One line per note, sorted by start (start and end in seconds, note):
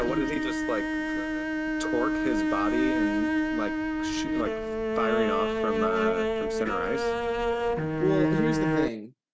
0.00 4.44 D#4
4.44 6.66 A3
6.67 7.77 A#3
7.77 8.88 D#3